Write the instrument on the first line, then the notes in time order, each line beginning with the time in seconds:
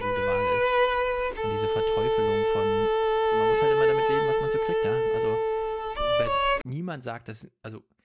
violin
0.00 B4
1.36 A4
5.96 D5
6.27 C#5